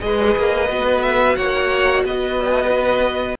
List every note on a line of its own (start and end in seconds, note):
0.00 0.36 G#3
0.00 0.67 G#4
0.00 1.36 B4
0.00 1.01 D#5
0.36 0.69 A#3
0.68 1.36 B3
0.68 3.35 F#4
1.02 1.35 E5
1.35 2.04 A#3
1.35 2.04 C#5
1.35 2.03 F#5
2.04 3.35 B3
2.04 3.35 B4
2.04 3.35 D#5